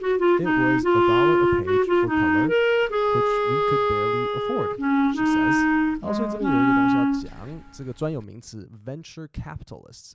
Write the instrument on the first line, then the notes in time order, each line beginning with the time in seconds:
clarinet
0.00 F#4
0.18 F4
0.42 D#4
0.82 F4
1.64 F#4
1.86 F4
2.06 D#4
2.48 A#4
2.89 G#4
4.78 C#4
5.14 D#4
6.00 G#3
6.40 C#4